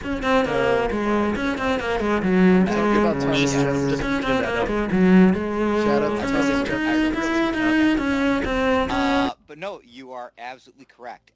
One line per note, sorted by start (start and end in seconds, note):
0.03 0.22 C#4
0.22 0.45 C4
0.45 0.89 A#3
0.90 1.35 G#3
1.35 1.57 C#4
1.58 1.79 C4
1.79 2.00 A#3
2.00 2.22 G#3
2.22 2.66 F#3
2.67 3.11 G#3
3.11 4.00 C#3
4.01 4.23 C#4
4.23 4.44 C4
4.44 4.66 A#3
4.66 4.89 G#3
4.91 5.33 F#3
5.33 6.21 G#3
6.21 6.66 C#4
6.68 7.13 D#4
7.13 7.53 E4
7.53 7.97 D#4
7.97 8.42 C#4
8.44 8.89 C4
8.90 9.29 C#4